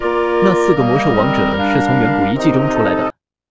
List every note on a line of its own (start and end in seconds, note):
0.00 0.76 A#3
0.00 0.75 F4
0.00 2.72 A#4
0.00 0.77 D5
0.75 2.32 G3
0.75 1.14 A#3
0.75 1.55 D#5
1.16 1.55 C4
1.56 2.34 D4
1.56 2.35 F5
2.33 3.10 C3
2.33 3.10 D#4
2.33 3.10 D#5
2.73 3.10 A4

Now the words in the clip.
那四个魔兽王者是从远古遗迹中出来的。